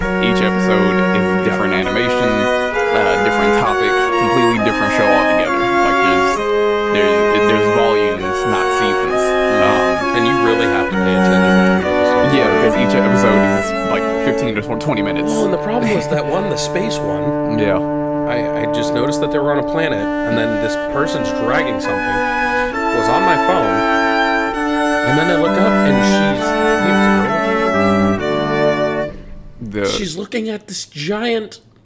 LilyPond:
<<
  \new Staff \with { instrumentName = "violin" } { \time 4/4 \tempo 4 = 66 cis''2 dis''4 f''4 | fis''8 ais''8 gis''4 f''4 dis''4~ | dis''4 fis''4 gis''2 | fis''4 d''4 e''2 |
fis''1~ | fis''1 | gis''4 a''4 g''4 fis''4 | e''8 fis''16 g''16 fis''4 e''4 d''4 | }
  \new Staff \with { instrumentName = "trumpet" } { \time 4/4 ais'2 b'2 | cis''4 dis''4 cis''4 c''4~ | c''4 cis''4 dis''4 cis''8 b'8 | ais'4 fis'4 b'4 a'4~ |
a'1~ | a'1 | b'4 a'2. | b'4 a'4. g'8 fis'4 | }
  \new Staff \with { instrumentName = "horn" } { \time 4/4 fis'2. gis'4 | fis'8 f'8 dis'4 f'8 fis'8 gis'4~ | gis'4 fis'2 f'4 | cis'4 d'2 cis'4 |
d'1~ | d'1~ | d'4 e'2 d'4~ | d'2 cis'4 a4 | }
  \new Staff \with { instrumentName = "cello" } { \time 4/4 fis2 b4 ais8 gis8 | ais4 c'4 cis'4 gis4~ | gis4 ais4 c'4 cis'4 | fis4 b8 a8 g4 a4 |
d1~ | d2 d'4 c'4 | b4 cis'2 d'4 | g4 a8 g8 a8 g,8 d4 | }
>>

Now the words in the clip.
Each episode is a different animation, uh, different topic, completely different show altogether. Like there's there it, there's volumes, not seasons. Um, And you really have to pay attention between episodes. yeah, or- because each episode is like 15 to 20 minutes. well, and the problem was that one, the space one. yeah. I, I just noticed that they were on a planet, and then this person's dragging something was on my phone, and then I look up, and she's I think it was a girl, wasn't it a girl? The, She's looking at this giant